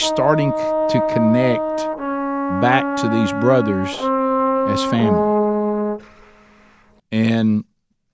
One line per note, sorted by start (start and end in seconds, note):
0.00 1.97 D#4
1.97 3.97 C#4
3.98 4.98 C4
5.00 6.00 G#3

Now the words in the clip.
starting to connect back to these brothers as family. And